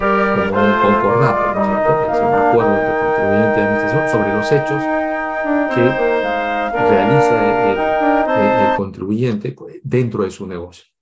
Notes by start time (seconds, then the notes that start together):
0.00 G3 G4 A#4 D5
0.51 A3 F4 C5
1.02 A#3 A#4 D5
1.33 G#3
1.53 G3 D#4 D#5
1.82 D#3
2.07 A#3 F5
2.31 D4
2.57 D#3 D#4 G5
4.67 D#4
5.44 D4
5.68 C4 C5
5.96 A#3
6.22 G#3 F5
6.71 A#3 D4 A#4
7.74 D#4 G5
8.00 D4
8.25 C4 C5 A5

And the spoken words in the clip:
como un concordato, ¿no es cierto? Es decir, un acuerdo entre contribuyente y administración sobre los hechos que realiza el, el, contribuyente dentro de su negocio.